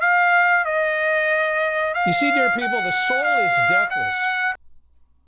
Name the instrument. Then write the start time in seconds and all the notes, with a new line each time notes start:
trumpet
0.00 F5
0.65 D#5
1.94 F5
2.60 F#5
3.23 F5
3.90 F#5